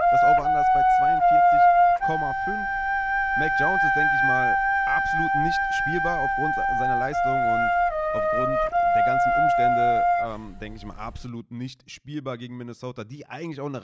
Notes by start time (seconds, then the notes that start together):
0.00 F5
0.42 F#5
1.19 F5
1.99 G5
7.12 F5
7.90 D#5
8.71 F5